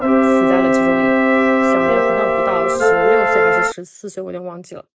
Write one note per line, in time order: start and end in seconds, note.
0.00 1.86 C4
0.00 2.80 G4
0.00 3.69 C5
0.00 2.77 E5
1.86 2.78 A#3
2.78 3.71 A3
2.78 3.72 A4
2.78 3.71 F5